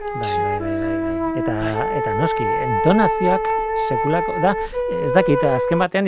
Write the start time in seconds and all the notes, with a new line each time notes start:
0.00 G#4
0.59 E4
1.74 A4
4.72 B4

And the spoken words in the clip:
Bai, bai, bai, bai, bai. Eta, eta noski, entonazioak sekulako, da, ez dakit, azken batean